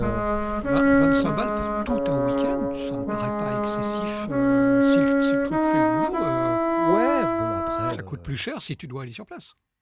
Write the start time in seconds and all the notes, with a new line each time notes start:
0.01 G#3
0.63 C#4
1.23 G#3
1.85 C#3
3.06 G#3
4.28 C#4
5.49 D#4
6.12 E4